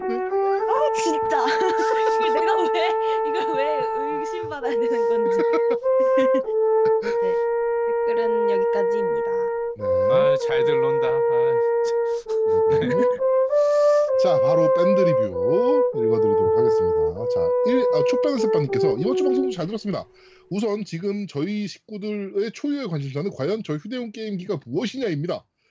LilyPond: \new Staff \with { instrumentName = "horn" } { \time 4/4 \tempo 4 = 98 fis'8 g'8 a'2.~ | a'2.~ a'8 ais'8~ | ais'4. c''4 a'4 ais'8~ | ais'1 |
c''4 ais'2. | a'4 b'8 c''8 d''4 c''4~ | c''4 b'4 a'2 | b'2 a'8 g'8 fis'4 | }